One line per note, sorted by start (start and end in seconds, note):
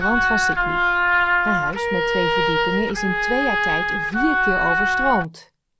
0.00 0.55 F#4
0.55 1.72 F4
1.74 2.91 A#4
2.94 4.12 G#4
4.13 5.25 F#4